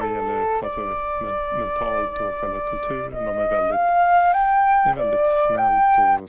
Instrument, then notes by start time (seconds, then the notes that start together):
flute
0.00 A4
0.62 D5
3.12 D#5
3.71 F5
4.33 G5
4.96 D5
5.56 G5